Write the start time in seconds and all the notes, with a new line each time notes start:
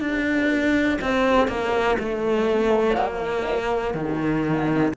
0.00 D4
1.01 C4
1.48 A#3
1.99 A3
2.97 A#3
3.94 D#3